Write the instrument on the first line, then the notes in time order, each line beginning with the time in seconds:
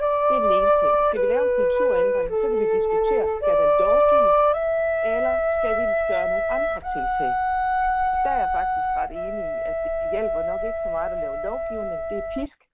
flute
0.00 D5
1.14 B4
2.28 A4
3.41 D5
4.53 E5
6.82 F#5
9.07 E5